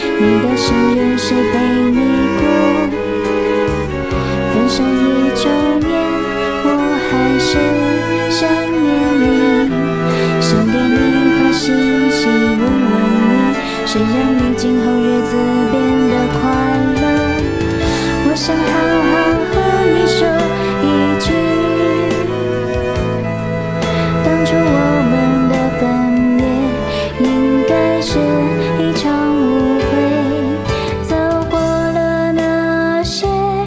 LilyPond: <<
  \new Staff \with { instrumentName = "violin" } { \time 4/4 \tempo 4 = 62 gis'8 ais'8 b'4 cis''4 b'4 | cis''4 dis''4 e''4 fis''4 | gis''4 fis''4 e''4 g''4 | fis''4 e''2 fis''4~ |
fis''4. g''8 a''4 g''4 | fis''4 e''2 dis''4 | e''2.~ e''8 d''8 | c''4 b'4 cis''2 | }
  \new Staff \with { instrumentName = "violin" } { \time 4/4 e'8 fis'8 gis'4 ais'4 gis'4 | fis'2 cis''4 b'4~ | b'4. a'8 g'4 e'16 a'16 e'8 | a'4 b'4 a'2~ |
a'2. b'8 cis''8 | a'4 b'4 c''4 b'4~ | b'1 | a'4 gis'4 a'2 | }
  \new Staff \with { instrumentName = "viola" } { \time 4/4 cis'4 dis'4 e'4 dis'4 | cis'4 b8 ais16 dis'16 gis'4 fis'4 | e'4 dis'4 b4 e'4 | d'2 cis'4 d'4~ |
d'2 e'4 d'8 e'8 | fis'4 g'4 fis'2 | gis'2. e'4~ | e'1 | }
  \new Staff \with { instrumentName = "cello" } { \time 4/4 cis'4 gis4 g4 gis4 | ais4 b4 cis'4 dis'4 | e'4 b4 e4 cis'4 | d'4 g4 a4 d4~ |
d4 d'4 cis'4 b4 | a4 g4 a4 b4 | e2. gis4 | a4 e4 a2 | }
>>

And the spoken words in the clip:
你的生日谁陪你过？分手一周年，我还是想念你，想给你发信息问问你，谁让你今后日子变得快乐？我想好你说。一句，当初我们的分别应该是一场误会。走过了那些